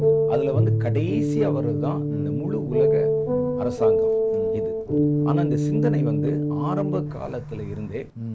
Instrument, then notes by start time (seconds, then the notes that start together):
tuba
0.00 A3
0.53 A2
1.07 D3
2.72 A3
3.26 B3
3.77 A3
4.89 D3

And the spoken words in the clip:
அதுல வந்து கடைசியா வர்றதுதான் இந்த முழு உலக அரசாங்கம் இது. ஆனா இந்த சிந்தனை வந்து ஆரம்ப காலத்துல இருந்தே